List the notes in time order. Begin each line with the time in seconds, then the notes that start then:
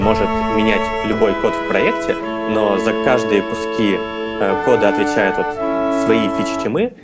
0.00 A3 A4 C#5 E5
1.11 G#3 E4 B4
2.21 A3 A4 C#5
4.43 D4 F#5
5.55 C#4 E4 E5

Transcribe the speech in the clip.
может менять любой код в проекте, но за каждые куски э, кода отвечает вот свои фичи чемы,